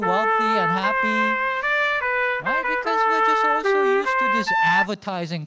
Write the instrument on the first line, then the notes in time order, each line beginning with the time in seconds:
trumpet
0.01 A4
0.82 C5
1.62 D5
2.01 B4
2.45 C5
2.63 B4
2.85 A4
3.63 G4
4.04 C5
4.46 A5